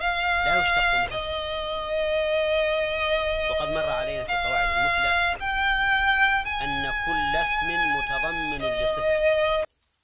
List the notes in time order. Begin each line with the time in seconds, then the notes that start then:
0.00 F5
1.11 D#5
4.28 F5
5.40 G5
6.44 G#5
8.60 D#5